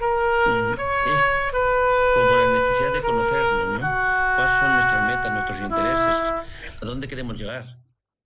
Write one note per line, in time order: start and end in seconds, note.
0.00 0.76 A#4
0.77 1.52 C#5
1.52 3.02 B4
3.02 3.78 A#4
3.81 5.69 F#4
5.69 6.45 E4